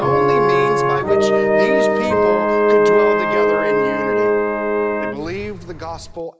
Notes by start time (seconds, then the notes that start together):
0.00 C#3 F4 G#4 C#5
1.01 G3 D#4 A#4 D#5
2.09 G#3 G#4 C5